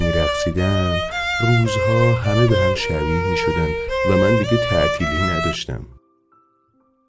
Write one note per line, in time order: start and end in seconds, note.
0.00 0.53 D5
0.57 1.11 D#5
1.11 1.65 F5
1.65 2.20 C5
2.24 2.48 D5
2.48 2.76 C5
2.78 3.88 A#4
3.88 4.43 C5
4.43 4.99 D5
4.99 5.55 E5